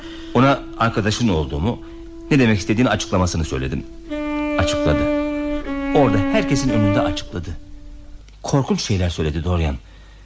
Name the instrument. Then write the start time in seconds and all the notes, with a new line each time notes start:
viola
0.00 E4
4.09 D4
5.65 C#4
6.67 D4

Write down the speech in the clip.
Ona arkadaşın olduğumu, Ne demek istediğini açıklamasını söyledim. Açıkladı. Orada herkesin önünde açıkladı. Korkunç şeyler söyledi Dorian.